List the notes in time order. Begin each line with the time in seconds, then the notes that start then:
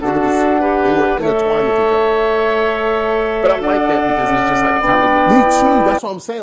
0.00 D4 F#4 A4 F#5
0.59 G4 B4
1.18 A3 A4 C#5 E5
3.59 D4 D5 F#5
4.21 C#4
4.80 B3 D4 G5
5.42 E4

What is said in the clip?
They were just they were intertwined with each other. But I like that because it's just like the comic books. Me too. That's what I'm saying.